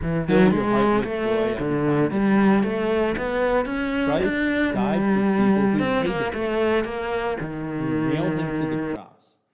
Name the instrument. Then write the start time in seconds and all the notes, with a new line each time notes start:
cello
0.01 E3
0.28 F#3
0.50 G#3
1.04 A3
1.59 D3
2.11 G3
2.63 A3
3.17 B3
3.65 C#4
4.23 D4
4.74 G3
5.79 C4
6.05 A#3
6.33 A3
6.84 A#3
7.40 D#3